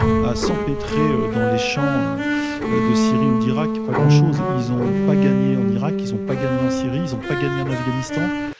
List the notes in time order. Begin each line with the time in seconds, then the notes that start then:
0.00 A3
0.45 G#3
0.89 A3
1.33 B3
1.75 C#4
2.17 D4
2.62 A3
3.97 D3
4.36 F#3
4.84 G3
6.34 C4
7.22 F4
7.68 D#4
8.09 D4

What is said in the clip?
à s'empêtrer euh, dans les champs euh, de Syrie ou d'Irak? Pas grand-chose. Ils n'ont pas gagné en Irak, ils n'ont pas gagné en Syrie, ils n'ont pas gagné en Afghanistan.